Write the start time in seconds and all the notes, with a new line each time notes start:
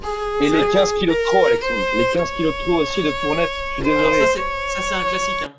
0.03 G#4
1.09 A#4
1.61 C5
2.18 C#5
3.84 C5
4.36 C#5